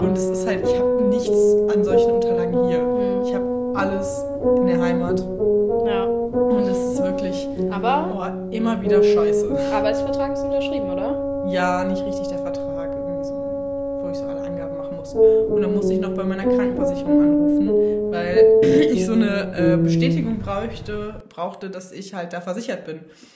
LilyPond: \new Staff \with { instrumentName = "tuba" } { \time 4/4 \tempo 4 = 95 fis4 b4 gis4 ais4 | b2 cis'4 b4 | fis8 gis8 ais4 b4 cis'4 | fis2 gis4 cis'4~ |
cis'1~ | cis'1 | a8 gis8 fis4 b8 cis'8 d'4 | gis4 a4 fis4 e4 | }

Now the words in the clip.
Und es ist halt, ich habe nichts an solchen Unterlagen hier. Mhm. Ich habe alles in der Heimat. Ja. Und es ist wirklich Aber oh, immer wieder scheiße. Arbeitsvertrag ist unterschrieben, oder? Ja, nicht richtig der Vertrag. Irgendwie so wo ich so alle Angaben machen musste. Und dann musste ich noch bei meiner Krankenversicherung anrufen, weil ich so eine äh, Bestätigung brauchte, brauchte, dass ich halt da versichert bin.